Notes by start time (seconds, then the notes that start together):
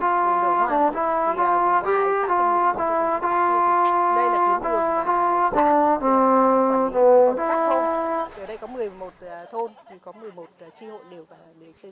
0.00 F4
0.69 D4
0.93 E4
1.37 F4
1.84 G4
2.28 F4
2.78 E4
3.22 F4
4.63 E4
5.06 F4
5.54 D4
6.00 C4
6.91 B3
7.36 E4